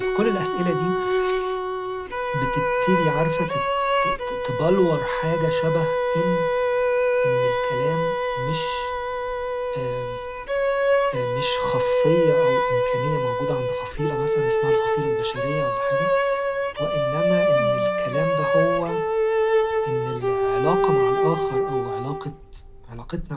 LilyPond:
\new Staff \with { instrumentName = "violin" } { \time 4/4 \tempo 4 = 86 fis'2. b'4~ | b'4 cis''4 b'2~ | b'1~ | b'2. cis''4 |
b'1 | a'2 cis''2 | d''2 cis''4 a'4~ | a'4 g'2. | }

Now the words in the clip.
فكل الأسئلة دي بتبتدي ت تبلور حاجة شبه إن إن الكلام مش مش خاصية أو إمكانية موجودة عند فصيلة مثلًا اسمها الفصيلة البشرية والّا حاجة، وإنما إن. الكلام ده هو إن العلاقة مع الآخر أو علاقة علاقتنا